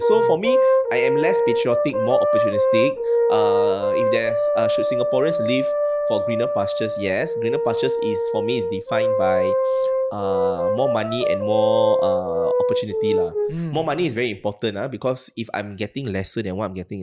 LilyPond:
\new Staff \with { instrumentName = "horn" } { \time 4/4 \tempo 4 = 142 ais'4 c''4 ais'2 | d''8 c''8 d''4 c''4 ais'4~ | ais'4 c''4 d''2~ | d''1~ |
d''4 ais'2.~ | ais'4 c''2. | b'4 c''8 d''8 e''8 d''8 c''4~ | c''4 b'4. a'4 gis'8 | }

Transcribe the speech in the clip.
So for me, I am less patriotic, more opportunistic. Uh, if there's uh, should Singaporeans live for greener pastures? Yes, greener pastures is for me is defined by uh more money and more uh opportunity lah. Mm. More money is very important ah because if I'm getting lesser than what I'm getting